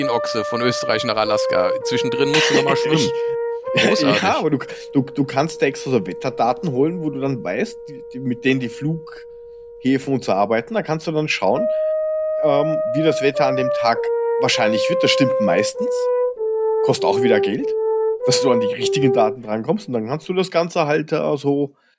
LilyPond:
\new Staff \with { instrumentName = "horn" } { \time 4/4 \tempo 4 = 99 d''2 c''4 ais'4~ | ais'2 c''4 ais'4~ | ais'1~ | ais'1~ |
ais'2. dis''4~ | dis''2 d''4 ais'4 | c''2 b'4 a'4 | g'4 a'4 b'4 g'4 | }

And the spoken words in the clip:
ein Ochse von Österreich nach Alaska. Zwischendrin musst du nochmal schwimmen. Großartig. Ja, aber du, du, du kannst da extra so Wetterdaten holen, wo du dann weißt, die, die, mit denen die Flughäfen und so arbeiten. Da kannst du dann schauen, ähm, wie das Wetter an dem Tag wahrscheinlich wird. Das stimmt meistens. Kostet auch wieder Geld, dass du an die richtigen Daten drankommst. Und dann kannst du das Ganze halt äh, so